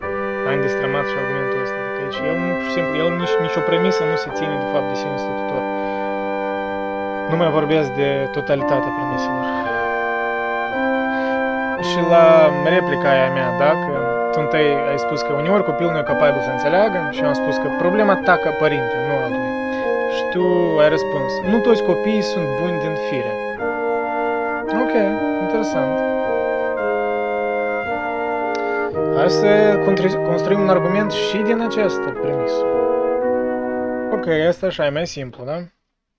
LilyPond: <<
  \new Staff \with { instrumentName = "trumpet" } { \time 4/4 \tempo 4 = 56 d''2 e''4 fis''4 | g''1 | a''4 g''2 a''4~ | a''4 f''2 g''4 |
gis''4 g''4 gis''4 ais''4 | gis''2 f''4 g''4~ | g''4 f''2 dis''4~ | dis''8 cis''8 b'8 ais'8 gis'4 fis'4 | }
  \new Staff \with { instrumentName = "horn" } { \time 4/4 b'2 c''2 | b'1 | d''2 c''2~ | c''4 d''2. |
c''4 ais'4 c''4 cis''4 | c''2 ais'2 | c''2 ais'8 gis'8 g'4~ | g'4 gis'8 fis'8 e'4 dis'4 | }
  \new Staff \with { instrumentName = "trombone" } { \time 4/4 g'2. a'4 | d'2.~ d'16 g'8. | f'2 e'4 f'4~ | f'2. d'4 |
dis'8 d'8 dis'2.~ | dis'2 d'4 dis'4~ | dis'2 d'4 ais4 | dis'4. cis'8 b2 | }
  \new Staff \with { instrumentName = "tuba" } { \time 4/4 g2 c'4 a4 | g1 | d'8 c'8 ais4 c'4 f4~ | f4 ais2 b4 |
c'4 cis'4 c'8 ais8 gis8 g8 | gis2 ais4 dis'8 d'8 | c'8 ais8 gis4 ais4 dis4~ | dis4 gis4. ais8 b4 | }
>>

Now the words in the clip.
am destramat și argumentul ăsta. Adică aici el, pur și simplu, el nici, nici o premisă nu se ține de fapt de sine stătător. Nu mai vorbesc de totalitatea premiselor. Și la replica aia mea, da, că tu întâi ai spus că uneori copilul nu e capabil să înțeleagă și eu am spus că problema ta ca părinte, nu a lui. Și tu ai răspuns, nu toți copiii sunt buni din fire. Ok, interesant. Hai să construim un argument și din această premisă. Ok, asta așa e mai simplu, da?